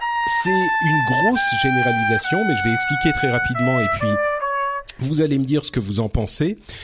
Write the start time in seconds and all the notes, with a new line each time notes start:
0.00 A#5
0.44 A5
1.34 G5
2.23 F#5
3.54 E5
3.99 D5
4.40 C#5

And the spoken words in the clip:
c'est une grosse généralisation, mais je vais expliquer très rapidement et puis vous allez me dire ce que vous en pensez.